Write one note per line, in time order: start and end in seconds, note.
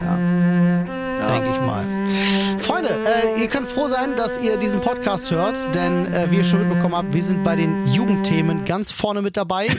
0.00 0.86 F3
0.87 1.72 C4
1.72 2.59 G3
2.61 3.48 A3
3.49 5.23 B3
5.23 6.07 C4
6.07 6.94 F3
6.98 8.68 G3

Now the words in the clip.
Ja. Ja. denke ich mal. Freunde, äh, ihr könnt froh sein, dass ihr diesen Podcast hört, denn äh, wie ihr schon mitbekommen habt, wir sind bei den Jugendthemen ganz vorne mit dabei.